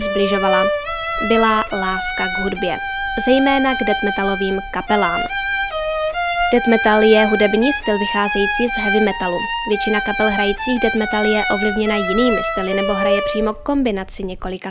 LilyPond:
\new Staff \with { instrumentName = "violin" } { \time 4/4 \tempo 4 = 142 d''2 e''2 | fis''2 g''2~ | g''2.~ g''8 f''8~ | f''8 g''4 dis''4 f''4 g''8~ |
g''2 gis''8 ais''4 gis''8~ | gis''8 g''4 ais''4. g''4~ | g''4 a''8 g''8 fis''2 | e''2 d''2 | }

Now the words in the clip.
zbližovala, byla láska k hudbě. zejména k death metalovým kapelám. Death metal je hudební styl vycházející z heavy metalu. Většina kapel hrajících death metal je ovlivněna jinými styly nebo hraje přímo kombinaci několika